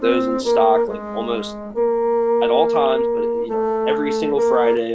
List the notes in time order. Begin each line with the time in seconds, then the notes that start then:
0.00 C4
0.43 A#3
0.87 G#3
1.74 A#3
3.47 A3
4.36 A#3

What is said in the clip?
those in stock, like almost at all times, but you know, every single Friday